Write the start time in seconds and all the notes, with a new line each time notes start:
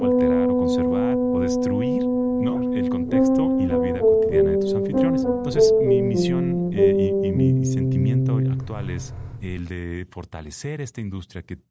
0.00 B3
3.11 C4
3.69 B3
3.99 A3
4.31 G3
4.93 C4
5.23 B3
5.55 A3
5.85 G3
6.13 F3
6.76 G3
7.34 C3